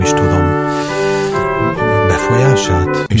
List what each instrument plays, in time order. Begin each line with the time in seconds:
0.00 tuba D3, trombone D4, horn F#4, trumpet A4
0.87 tuba G3, horn G4, trumpet B4
1.30 tuba F#3, trombone E4, trumpet C5
1.55 tuba E3
1.75 tuba F#3, trombone D4, horn A4, trumpet D5
2.18 tuba G3, horn G4, trumpet C5
2.43 trumpet B4
2.63 tuba D3, horn F#4, trumpet A4
2.83 trombone C4, trumpet B4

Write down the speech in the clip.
is tudom, befolyását? És,